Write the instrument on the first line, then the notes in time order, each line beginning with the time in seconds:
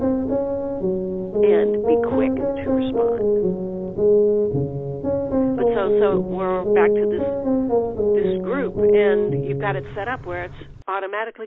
tuba
0.00 C4
0.28 C#4
0.81 F#3
1.32 G#3
1.83 A#3
2.10 C4
2.38 C#4
2.66 C4
2.94 A#3
3.17 G#3
3.42 F#3
3.96 G#3
4.53 C#3
5.03 C#4
5.30 C4
5.57 A#3
5.83 G#3
6.11 F#3
6.64 G#3
7.17 C#4
7.44 C4
7.69 A#3
7.96 G#3
8.21 F#3
8.76 G#3
9.28 C#3